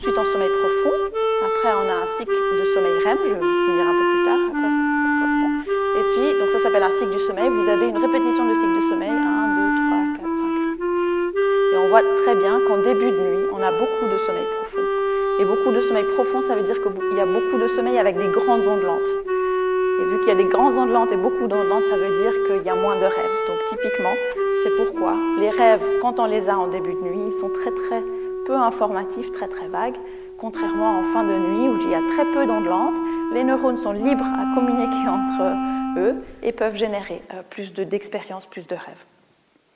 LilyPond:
\new Staff \with { instrumentName = "clarinet" } { \time 4/4 \tempo 4 = 53 g'4 a'4 g'4 f'4 | d'4 g'4. f'8 e'4 | d'4 e'8 f'8 g'2 | a'4 g'2 fis'4 |
g'4 fis'2 g'4 | a'4 b'8 g'8 e'8 fis'16 g'16 fis'4~ | fis'2. e'4~ | e'2 c'2 | }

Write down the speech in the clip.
suite en sommeil profond. Après, on a un cycle de sommeil REM, je vais vous dire un peu plus tard à quoi ça, correspond. Et puis, donc ça s'appelle un cycle du sommeil. Vous avez une répétition de cycle de sommeil, 1, 2, 3, 4, 5. Et on voit très bien qu'en début de nuit, on a beaucoup de sommeil profond. Et beaucoup de sommeil profond, ça veut dire qu'il y a beaucoup de sommeil avec des grandes ondes lentes. Et vu qu'il y a des grandes ondes lentes et beaucoup d'ondes lentes, ça veut dire qu'il y a moins de rêves. Donc typiquement, c'est pourquoi les rêves, quand on les a en début de nuit, ils sont très très peu informatifs, très très vagues, contrairement en fin de nuit où il y a très peu d'ondes lentes. Les neurones sont libres à communiquer entre eux et peuvent générer euh, plus d'expériences, plus de rêves.